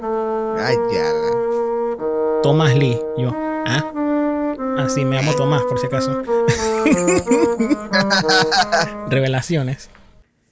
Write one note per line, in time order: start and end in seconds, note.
0.00 0.65 A3
0.65 1.97 A#3
1.97 3.28 D#3
3.28 3.93 D#4
3.93 4.57 D4
4.57 5.23 C4
5.25 5.90 B3
5.90 6.23 C4
6.26 6.55 A#3
6.55 6.88 A3
6.90 7.23 F3
7.25 7.56 A#3
7.56 7.89 G#3
7.89 8.20 G3
8.20 8.53 D#3
8.55 9.21 G#3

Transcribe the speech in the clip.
Ay, ya la. Thomas Lee, yo, ¿ah? Ah, sí, me llamo Tomás, por si acaso. Revelaciones.